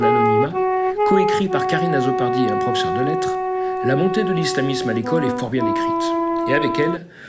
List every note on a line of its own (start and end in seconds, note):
0.00 0.47 G#4
0.50 0.94 F#4
0.94 1.42 G#4
1.46 5.01 F#4
5.01 5.49 B3
5.53 6.97 E4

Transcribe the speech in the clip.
l'anonymat, coécrit par Karine Azopardi et un professeur de lettres, la montée de l'islamisme à l'école est fort bien décrite. Et avec elle,